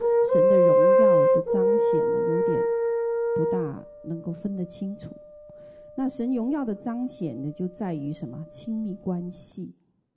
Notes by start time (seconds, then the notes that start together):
0.00 A#4
0.28 C5
1.46 A#4
3.75 D5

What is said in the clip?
神的荣耀的彰显呢，有点不大能够分得清楚。那神荣耀的彰显呢，就在于什么？亲密关系。